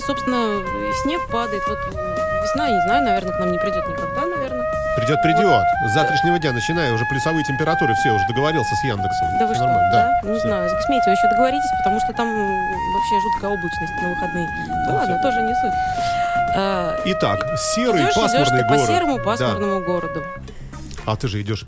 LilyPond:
\new Staff \with { instrumentName = "flute" } { \time 4/4 \tempo 4 = 94 cis''4 c''4 cis''4 dis''4 | f''4 dis''4 cis''4 dis''4 | f''4 g''4 gis''2 | g''4 gis''4 fis''4 f''4 |
dis''4 f''4 fis''4 gis''4 | ais''4 gis''2 fis''4~ | fis''4 f''4 dis''2 | f''2 cis''2 | }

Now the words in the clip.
собственно, и снег падает. Вот э, весна, не знаю, наверное, к нам не придет никогда, наверное. Придет, придет. С завтрашнего дня, начиная, уже плюсовые температуры, все, уже договорился с Яндексом. Да вы Всё что, нормально, да? Не Всё. знаю, с Гесметьево еще договоритесь, потому что там вообще жуткая облачность на выходные. Ну ладно, тоже не суть. А, Итак, серый идешь, идешь пасмурный ты по город. серому Да. пасмурному городу. А ты же идешь,